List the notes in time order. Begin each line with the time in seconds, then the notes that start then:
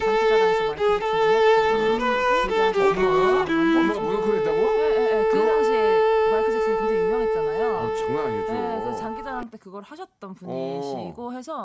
0.00 A4
0.77 G#4
1.01 A4
1.98 B4
2.49 A4
2.73 G4
2.97 F#4
3.48 E4
3.95 A4